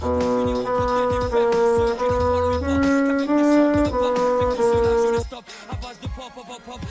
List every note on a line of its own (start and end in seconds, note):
0.01 0.64 B2
0.64 1.29 B3
1.30 1.96 A#3
1.97 2.60 B3
2.60 3.25 C#4
3.26 3.90 D4
3.90 4.56 B3
4.57 5.22 A#3